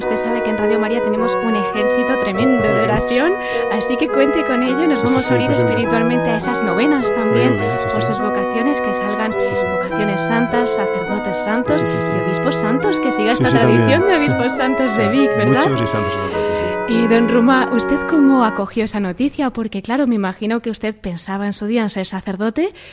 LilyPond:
<<
  \new Staff \with { instrumentName = "trumpet" } { \time 4/4 \tempo 4 = 103 b'2 cis''4 dis''4 | e''4 dis''2 e''4 | fis''2 gis''4 fis''4 | e''2 dis''2 |
e''4 g''4 fis''2 | e''2 fis''4 gis''4 | fis''4 e''4 dis''4 cis''4 | b'2 ais'2 | }
  \new Staff \with { instrumentName = "horn" } { \time 4/4 fis'4 gis'8 b'4 ais'8 b'4 | cis''4 b'2. | ais'4 b'2 ais'4 | b'4 cis''4 b'2~ |
b'2 c''4 b'4~ | b'1 | cis''8 dis''8 gis'8 cis''4 c''8 gis'4~ | gis'2 fis'2 | }
  \new Staff \with { instrumentName = "trombone" } { \time 4/4 dis'2 fis'2~ | fis'2. gis'4 | cis'4 dis'4 e'8 dis'8 cis'4 | gis'4 fis'2. |
b4 e'2 dis'4 | gis'2 fis'4 e'4~ | e'8 dis'8 e'8 fis'8 gis'4 e'4 | dis'4 cis'2. | }
  \new Staff \with { instrumentName = "tuba" } { \time 4/4 b8 ais8 gis4 fis4 b4 | ais4 b4 ais4 gis4 | fis4 b4 e4 fis4 | gis4 ais4 b2 |
g8 fis8 e4 a4 b4 | e2 dis'4 e'4 | ais8 c'8 cis'4 gis4 cis'4 | gis8 fis8 f4 fis2 | }
>>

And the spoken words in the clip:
Usted sabe que en Radio María tenemos un ejército tremendo de oración, así que cuente con ello. Nos vamos a unir pues espiritualmente a esas novenas también por sus vocaciones, que salgan vocaciones santas, sacerdotes santos y obispos santos, que siga esta tradición de obispos santos de Vic, ¿verdad? Muchos y santos sacerdotes, sí. Y don Ruma, ¿usted cómo acogió esa noticia? Porque claro, me imagino que usted pensaba en su día en ser sacerdote,